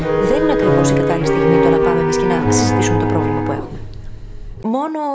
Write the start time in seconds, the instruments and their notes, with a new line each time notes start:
0.00 double bass D#3, viola D#4, clarinet G#4, flute B4
0.64 double bass C#3
1.21 double bass D#3, viola C#4, clarinet G4, flute A#4
1.80 viola B3
2.41 double bass G#2, clarinet D#4, flute G#4